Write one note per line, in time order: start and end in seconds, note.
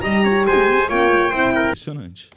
0.00 0.46 G3
0.00 0.87 G4
0.00 0.24 D#5
0.00 0.44 A#5
0.24 0.45 C#5
0.46 0.88 G#3
0.46 0.88 C5
0.46 0.89 G#5
0.88 1.31 A#3
0.88 1.32 F4
0.88 1.30 C#5
0.88 1.74 G5
1.30 1.74 C4
1.30 1.74 E4
1.30 1.52 C5
1.55 1.74 A#4